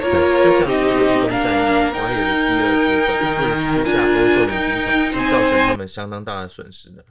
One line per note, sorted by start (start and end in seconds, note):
0.00 0.64 A#3
0.00 0.66 F4
0.00 0.66 A#4
0.00 0.64 C#5
0.64 1.28 C4
0.64 1.29 D#4
0.64 1.29 G4
0.64 1.30 D#5
1.29 1.92 A#3
1.29 1.92 D4
1.29 5.11 A#4
1.29 1.93 F5
1.92 3.20 D#4
1.92 3.84 D#4
1.92 3.84 G5
3.22 3.85 D#3
3.84 4.49 D4
3.84 4.48 F4
3.84 4.48 G#5
4.48 5.13 D#4
4.48 5.76 D#4
4.48 5.11 G5
5.11 5.76 C4
5.11 5.75 C5
5.11 5.76 G#5